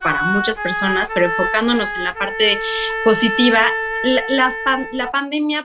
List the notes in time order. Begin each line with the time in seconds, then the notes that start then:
0.00 F#4
0.56 G#4
1.08 A4
1.63 G#4
2.14 A4